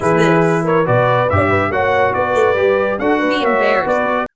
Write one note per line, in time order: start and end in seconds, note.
0.00 0.87 E3
0.00 0.84 E4
0.00 0.64 G#4
0.00 0.66 B4
0.64 0.85 A#4
0.64 0.87 C#5
0.85 1.30 B2
0.85 1.28 F#4
0.85 1.36 B4
0.85 1.29 D5
1.29 1.70 G2
1.29 1.71 G4
1.29 1.72 E5
1.36 1.47 C#5
1.49 1.70 B4
1.70 2.13 A#3
1.70 2.55 F#4
1.70 2.15 C#5
1.70 2.13 F#5
2.13 2.34 B3
2.13 3.00 B4
2.13 2.99 D5
2.34 2.54 A3
2.54 2.97 G3
2.54 2.98 G4
2.98 3.39 D4
2.98 4.26 F#4
2.98 3.19 A4
2.98 3.42 F#5
3.19 3.40 B4
3.39 3.82 A#3
3.39 3.82 C#5
3.39 3.86 E5
3.82 4.26 B3
3.82 4.25 B4
3.82 4.26 D5